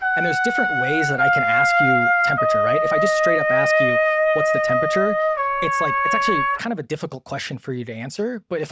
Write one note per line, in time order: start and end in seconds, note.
0.00 1.18 F#5
1.18 2.37 F5
2.37 5.36 D#5
5.36 6.56 C#5